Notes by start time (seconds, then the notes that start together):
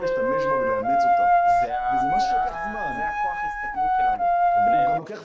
0.00 C5
0.82 F5
1.66 F#5
2.52 G#5
3.74 F#5
4.17 F5